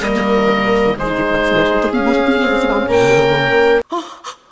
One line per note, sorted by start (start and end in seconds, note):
0.00 0.95 G3
0.00 0.98 A#3
0.00 0.96 A#4
0.00 0.97 D#5
0.97 1.91 G#3
0.97 1.93 D#4
0.97 2.88 G#4
0.97 1.92 C5
1.91 2.39 C#4
1.91 3.82 C#4
1.91 2.88 F5
2.41 2.87 C4
2.87 3.82 A#3
2.87 3.82 A#4
2.87 3.82 G5